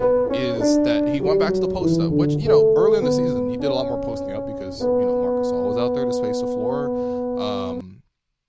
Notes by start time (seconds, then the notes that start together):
0.00 B3
0.28 C#4
0.59 D4
1.21 G3
1.47 F#3
1.80 E3
2.09 D3
2.45 A3
3.01 B3
3.59 C#4
4.80 B3